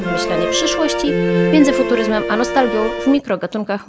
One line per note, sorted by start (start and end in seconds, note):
0.00 0.53 A3
0.00 3.18 F4
0.00 0.80 C5
0.00 0.27 F5
0.27 0.52 D#5
0.52 1.07 A#3
0.52 1.04 D5
0.80 1.05 A#4
1.04 1.60 F3
1.04 1.58 A4
1.04 2.10 C5
1.58 2.14 A3
1.58 2.11 C5
2.11 3.18 A#3
2.11 3.18 A#4
2.11 3.17 D5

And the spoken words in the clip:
wymyślanie przyszłości między futuryzmem a nostalgią w mikrogatunkach